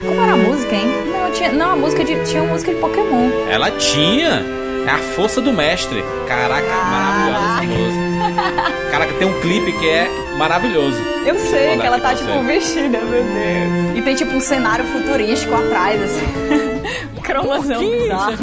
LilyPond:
<<
  \new Staff \with { instrumentName = "violin" } { \time 4/4 \tempo 4 = 114 cis''4 d''4 cis''4 b'4~ | b'4 cis''2 d''4 | e''1 | f''4 g''4 a''2~ |
a''8 g''4 c'''4. ais''8 a''8~ | a''8 ais''4 a''4 g''4.~ | g''8 a''2 g''4 f''8 | g''4 f''2 e''4 | }
  \new Staff \with { instrumentName = "violin" } { \time 4/4 a'4 b'4. a'4. | gis'4 a'2 g'4~ | g'2. c''4~ | c''4 ais'4 c''2~ |
c''1~ | c''8 d''4 a'4 d''4 c''8~ | c''1 | ais'8 a'4. gis'4 a'4 | }
  \new Staff \with { instrumentName = "viola" } { \time 4/4 fis'4 e'2 fis'4 | e'2. d'4 | c'2. g'4 | a'4 d'8 e'8 f'2~ |
f'8 g'4. f'8 g'4 f'8~ | f'2.~ f'8 e'8~ | e'8 f'2. e'8~ | e'4 a4 b4 cis'4 | }
  \new Staff \with { instrumentName = "cello" } { \time 4/4 fis4 gis4 a4 d4 | e4 a2 b4 | c'2.~ c'8 b8 | a4 g4 f2 |
f'4 e'2~ e'8 f'8~ | f'8 d'4 c'4 ais4.~ | ais8 a8 g8 f4 c'4. | cis'4 d'4 d4 a4 | }
>>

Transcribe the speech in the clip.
Como era a música, hein? Não, tinha, não a música de, tinha uma música de Pokémon. Ela tinha. É a força do mestre. Caraca, maravilhosa essa música. Caraca, tem um clipe que é maravilhoso. Eu sei que ela tá, tipo, você. vestida, meu Deus. E tem, tipo, um cenário futurístico atrás, assim. Isso bizarro.